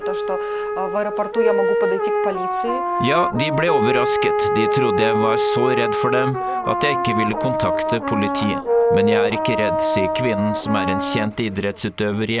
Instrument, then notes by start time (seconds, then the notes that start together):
trombone
0.00 G#4
1.32 A#4
1.99 G#4
2.33 F#4
2.67 F4
3.35 D#4
3.66 G#4
6.33 F#4
6.64 F4
7.35 D#4
8.00 C#4
8.63 A#3
9.33 D#4
10.63 C#4